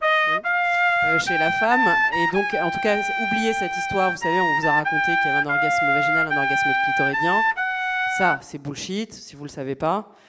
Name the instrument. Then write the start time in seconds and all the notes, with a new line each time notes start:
trumpet
0.01 D#5
0.43 F5
1.26 G5
1.70 A5
2.11 A#5
2.33 G#5
2.52 G5
4.20 A#5
4.62 A5
4.84 G5
5.48 F5
6.29 G5
7.13 A5
7.55 F#5